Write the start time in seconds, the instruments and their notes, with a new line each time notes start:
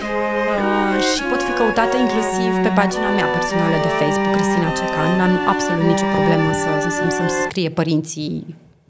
0.00 cello G#3, saxophone G#4, violin C5, trumpet D#5
0.57 cello D#4, saxophone F#4, violin A#4, trumpet F#5
0.89 violin C5
1.16 cello C#4, saxophone F4, violin C#5, trumpet G#5
1.48 cello B3
1.74 cello A#3, saxophone F#4, trumpet A#5
2.04 cello G#3
2.32 cello F#3
2.90 cello B3, violin D5, trumpet A5
3.47 cello G3, saxophone G4, trumpet A#5
3.76 cello A3
4.06 cello G3
4.63 cello C4, violin D#5, trumpet A5
5.22 cello D4, saxophone F#4, violin D5
5.78 cello G3, saxophone G4, trumpet A#5
6.34 cello D4, trumpet A5
6.93 saxophone F#4
7.20 violin C5